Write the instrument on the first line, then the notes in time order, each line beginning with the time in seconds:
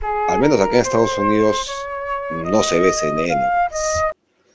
flute
0.01 G#4
0.41 A#4
0.83 C5
1.66 C#5
2.43 D#5
3.28 F5
3.71 D#5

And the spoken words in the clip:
al menos aquí en Estados Unidos, no se ve CNN, porque es